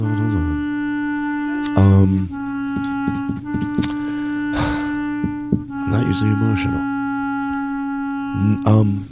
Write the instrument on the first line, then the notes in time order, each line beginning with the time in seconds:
clarinet
0.00 D4
2.27 C#4
3.42 D4
5.66 C#4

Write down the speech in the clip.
on, hold on. Um, I'm not usually emotional. Um,